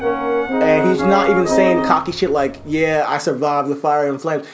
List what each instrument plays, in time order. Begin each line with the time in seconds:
0.00 tuba A#3, trombone C#4, horn A#4, trumpet F#5
0.47 tuba C4, trombone D#4, horn G#4
0.97 trombone C#4, tuba C#4, trumpet F5
1.44 tuba C4, trombone D#4, trumpet D#5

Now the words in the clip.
and he's not even saying cocky shit like, "Yeah, I survived the fire and flames."